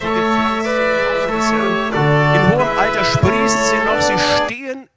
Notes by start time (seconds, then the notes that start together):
0.00 A3 A4 C#5 E5
0.63 B4 D5
0.96 G#3
1.27 A3 A4 C#5
1.59 G4
1.91 D3 F#4 A4 D5
2.56 G#3 E4 B4 E5
3.22 A3 A4 C#5
3.87 B3 D4 D5
4.18 G#4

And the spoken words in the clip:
die gepflanzt sind im Hause des Herrn. In hohem Alter sprießen sie noch, sie stehen